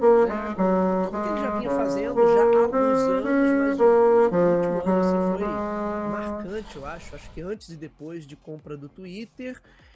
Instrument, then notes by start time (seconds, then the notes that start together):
bassoon
0.00 A#3
0.28 G#3
0.57 F#3
1.11 G#3
1.63 C#3
2.15 A#3
2.71 C4
3.23 C#4
3.78 A#3
4.30 F3
4.85 F#3
5.39 G#3